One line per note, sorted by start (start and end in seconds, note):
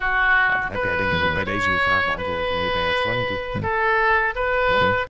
0.00 0.70 F#4
0.74 1.46 B4
1.46 2.17 C#5
2.17 3.62 B4
3.62 4.34 A4
4.35 5.07 B4